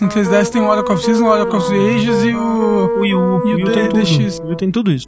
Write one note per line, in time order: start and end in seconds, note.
0.01 0.23 G#3
0.23 0.49 A#3
0.52 1.01 B3
1.01 1.52 A#3
1.52 2.04 B3
2.06 2.31 A#3
2.31 2.57 G#3
2.57 3.08 A#3
3.08 3.59 B3
3.59 4.61 E3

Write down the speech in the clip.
No 3DS tem o Oracle of Season, o Oracle of Ages e o... Wii U. E o Wii U tem tudo. DX? Wii U tem tudo isso.